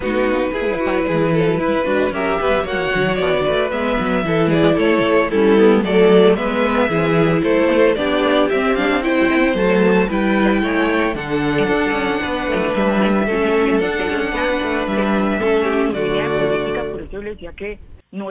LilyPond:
<<
  \new Staff \with { instrumentName = "violin" } { \time 4/4 \tempo 4 = 113 b'1 | e''4 fis''4 d''4 e''4~ | e''8 d''8 cis''4 a'4 d''4 | e''2 c''4 d''4 |
e''8 f''8 g''4 a''4 g''4~ | g''4 fis''2. | e''2 fis''2 | e''2 d''2 | }
  \new Staff \with { instrumentName = "violin" } { \time 4/4 fis'4 gis'8 fis'8 gis'8 a'8 b'4 | ais'8 b'8 cis''4. b'4. | a'8 gis'8 a'4 e'4 a'4 | b'4 gis'4 a'4 g'4~ |
g'4 c''2 b'4 | cis''4 a'2 b'4~ | b'4 a'2 b'4~ | b'4 a'8 g'8 fis'2 | }
  \new Staff \with { instrumentName = "viola" } { \time 4/4 dis'4 e'2~ e'8 fis'8 | g'4 fis'2 b4 | e'2 cis'8 b8 a4 | b4 e'2 d'4 |
c'8 d'8 e'4 a4 e'4~ | e'4 d'2.~ | d'4 cis'4 d'2~ | d'4 cis'4 a2 | }
  \new Staff \with { instrumentName = "cello" } { \time 4/4 b4 e'4 e4 e'8 d'8 | cis'8 b8 ais8 fis8 b8 a8 gis8 fis8 | e4 a4 g4 fis4 | gis4 e4 a4 b4 |
c'2 fis4 g4 | a4 d4 d'8 cis'8 b8 a8 | g4 a4 d'8 cis'8 b8 a8 | g4 a4 d2 | }
>>